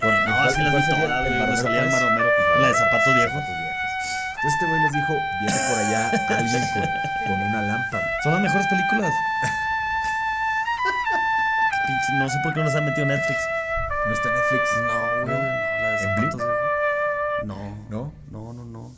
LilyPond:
\new Staff \with { instrumentName = "trumpet" } { \time 4/4 \tempo 4 = 110 e''8 fis''8 g''4 fis''4 e''4 | d''4 e''4 fis''2 | a''4 g''2.~ | g''2~ g''8 e''8 fis''8 g''8~ |
g''8 a''2. ais''16 b''16~ | b''16 a''4~ a''16 g''4 fis''8 e''4~ | e''4. d''2~ d''8 | e''2 d''2 | }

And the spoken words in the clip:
Con- ¿en no, sí las vi todas, el güey. Donde salía el maromero. La de zapatos viejos. zapatos viejos. Entonces este güey les dijo, viene por allá alguien con, con una lámpara. Son las mejores películas. Qué pinche, no sé por qué no las ha metido Netflix. ¿No está Netflix? No, güey, no, la de zapatos viejos. No. ¿No? No, no, no.